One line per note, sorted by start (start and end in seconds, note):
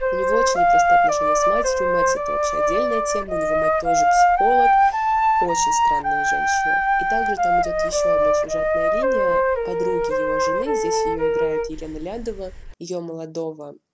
0.00 0.55 C5
0.55 1.08 F5
1.08 1.62 D5
1.63 2.15 C5
2.15 3.24 D5
3.28 3.82 D#5
3.83 4.36 F5
4.36 4.91 G5
4.92 5.46 A5
5.47 6.01 A#5
6.02 7.36 G5
7.36 7.63 F5
7.63 7.90 D#5
7.91 8.45 D5
8.47 9.01 D#5
9.01 9.55 C5
9.55 10.10 A#4
10.10 10.64 C5
10.65 11.17 A4
11.17 11.71 A#4